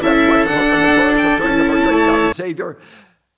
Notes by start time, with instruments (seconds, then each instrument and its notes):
0.00 bassoon C#4, viola E4, oboe A4, violin E5
0.45 bassoon D4, viola D4, violin F#5
1.17 violin G5
1.40 bassoon C#4, viola E4, violin A5
1.88 bassoon A3, oboe C#5